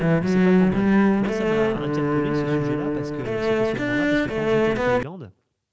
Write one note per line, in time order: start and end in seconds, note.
0.00 0.22 E3
0.22 0.72 F#3
0.73 1.23 G3
1.27 1.75 A3
1.75 3.25 D3
3.25 3.75 A3
3.78 4.28 D4
4.29 4.76 A3
4.76 5.01 B3